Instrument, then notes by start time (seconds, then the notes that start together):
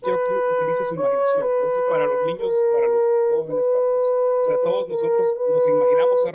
horn
0.02 B4
0.96 C#5
1.41 B4
2.39 A#4
3.48 B4
4.89 A#4
5.36 B4